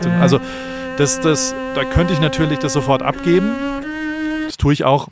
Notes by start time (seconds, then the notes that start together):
0.00 F3
0.33 C4
3.14 C#4
3.82 D#4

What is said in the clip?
zu. Also das, das, da könnte ich natürlich das sofort abgeben das tue ich auch.